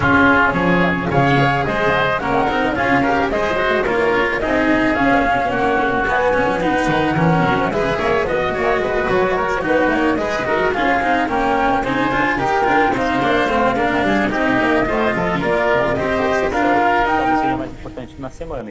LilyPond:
<<
  \new Staff \with { instrumentName = "flute" } { \time 4/4 \tempo 4 = 109 gis'4 cis''4 f''4 dis''4 | fis''4 f''4 dis''4 cis''4 | dis''4 f''4 fis''4 gis''4 | fis''2 e''4 dis''4~ |
dis''8 cis''4 b'8 cis''8 dis''4 f''8~ | f''8 g''4 gis''4 g''4 f''8~ | f''2 dis''2 | d''4 dis''4 f''4 g''4 | }
  \new Staff \with { instrumentName = "oboe" } { \time 4/4 f'4 gis'4 cis''4 c''4 | ais'4 gis'8 ais'8 c''4 ais'4 | gis'2 fis'2 | b'4 ais'4 b'8 cis''8 dis''8 cis''8 |
b'4 ais'8 fis'4 b'8 ais'8 gis'8~ | gis'8 ais'4 c''4 ais'4 c''8~ | c''4 ais'8 gis'8 g'4 c''8 a'8 | ais'4 c''4 ais'2 | }
  \new Staff \with { instrumentName = "cello" } { \time 4/4 cis'2 gis'2 | cis'8 dis'8 f'8 g'8 gis'8 fis'8 f'4 | dis'4 cis'2 b8 cis'8 | dis'4 cis'4 gis'4 fis'4~ |
fis'4. dis'4 gis'8 fis'8 f'8 | dis'8 cis'4 dis'8 f'8 g'8 f'8 dis'8 | d'8 c'8 d'4 dis'4 f'4~ | f'4 g'4 f'4 dis'4 | }
  \new Staff \with { instrumentName = "double bass" } { \time 4/4 cis'4 f4 cis4 gis4 | ais8 c'8 cis'4 gis4 ais4 | c'4 cis'4 ais4 b4~ | b8 dis8 e8 fis8 gis8 ais8 b8 ais8 |
gis8 fis4 b8 ais8 gis4 cis'8 | c'8 ais4 c'8 d'8 dis'8 d'8 c'8 | ais8 a8 ais8 g8 c'8 ais8 a8 f8 | ais4 c'4 d'4 dis'4 | }
>>